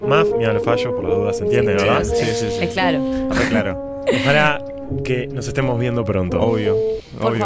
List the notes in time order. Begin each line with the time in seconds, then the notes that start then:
0.01 G#3
0.30 A#3
0.68 B3
1.07 A#3
1.39 G#3
2.07 A#3
2.79 C4
3.49 C#4
4.90 C#3
5.58 C#4
6.30 B3
6.63 A3